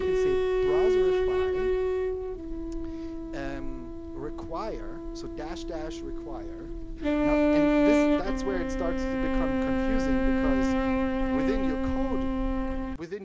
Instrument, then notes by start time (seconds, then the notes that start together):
viola
0.00 F#4
2.34 E4
7.03 D4
8.25 C4